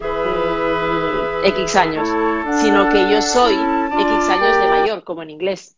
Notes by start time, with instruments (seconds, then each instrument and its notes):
0.00 bassoon E3, clarinet G#4, oboe B4, flute E5
1.94 bassoon A3, clarinet E4, oboe A4, flute C#5
2.43 bassoon D4, clarinet D4, flute F#5
3.40 bassoon C#4, clarinet E4, flute A5
3.90 bassoon D4, clarinet F4, oboe D5
4.38 bassoon A#3, clarinet G4, flute G5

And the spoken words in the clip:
mm, X años, sino que yo soy X años de mayor, como en inglés.